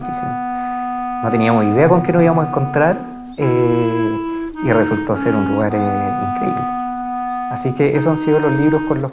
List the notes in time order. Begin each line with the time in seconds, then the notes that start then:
0.00 B3
3.38 E4
4.52 D#4
5.09 C#4
5.66 B3
7.90 D#4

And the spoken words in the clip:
que hicimos. No teníamos idea con qué nos íbamos a encontrar eh, y resultó ser un lugar eh, increíble. Así que esos han sido los libros con los